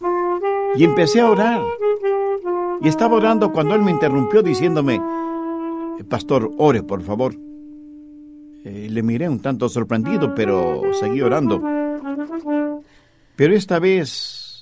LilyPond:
\new Staff \with { instrumentName = "saxophone" } { \time 4/4 \tempo 4 = 150 f'4 g'4 gis'4 ais'4~ | ais'8 gis'8 g'4 f'4 dis'4~ | dis'4 gis'2 fis'4 | e'2. d'4~ |
d'1~ | d'1~ | d'4 cis'4 fis'4 g'4 | fis'8 e'8 d'4 cis'8 d'16 e'16 d'4 | }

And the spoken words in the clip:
Y empecé a orar. Y estaba orando cuando él me interrumpió diciéndome, Pastor, ore, por favor. Eh, le miré un tanto sorprendido, pero seguí orando. Pero esta vez